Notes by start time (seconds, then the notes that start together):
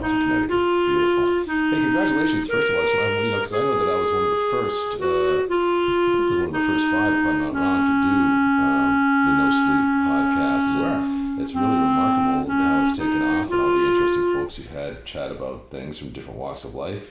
0.00 D#4
0.48 F4
1.46 D#4
2.48 A#4
3.50 G#4
4.99 F#4
5.48 F4
6.50 D#4
7.51 C#4
11.51 C4
12.45 C#4
12.96 D#4
13.49 F4